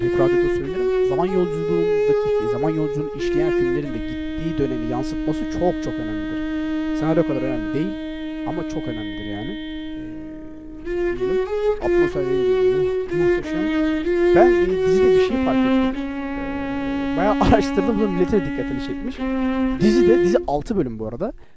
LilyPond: \new Staff \with { instrumentName = "viola" } { \time 4/4 \tempo 4 = 94 f'4 fis'4 gis'2~ | gis'4 f'4 dis'2~ | dis'1~ | dis'1~ |
dis'4 f'8 fis'8 gis'8 f'8 fis'4~ | fis'8 f'8 dis'4 f'4 fis'4 | c'4 cis'2.~ | cis'2 c'4 f'4 | }